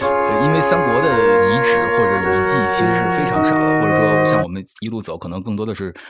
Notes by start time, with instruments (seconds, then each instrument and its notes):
0.00 tuba C#4, trombone F4, horn G#4, trumpet C#5
1.10 tuba A#3, horn A#4
2.23 tuba F#3, trombone F#4
2.77 tuba F3
3.32 tuba D#3, trumpet D#5
3.88 horn C5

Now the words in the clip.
呃，因为三国的遗址或者遗迹其实是非常少的，或者说像我们一路走，可能更多的是